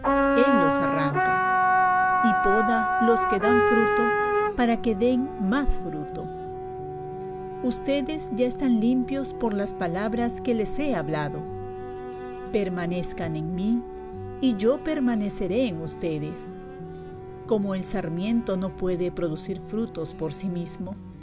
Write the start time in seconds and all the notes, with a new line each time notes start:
0.04 C#4
1.13 F#4
3.40 G#4
4.52 F#4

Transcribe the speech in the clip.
Él los arranca y poda los que dan fruto para que den más fruto. Ustedes ya están limpios por las palabras que les he hablado. Permanezcan en mí y yo permaneceré en ustedes. Como el sarmiento no puede producir frutos por sí mismo,